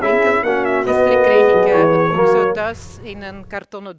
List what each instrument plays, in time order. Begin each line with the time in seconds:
0.00 tuba C#4, trombone E4, horn G#4, trumpet E5
0.42 tuba A#3, trombone C#4, horn F#4, trumpet F#5
0.64 trumpet E5
0.84 trombone B3, tuba B3, trumpet D#5
1.09 tuba A#3
1.28 tuba G#3, horn G#4
1.53 tuba F#3
1.71 tuba E3, trumpet C#5
2.14 tuba F#3, trombone A#3, horn F#4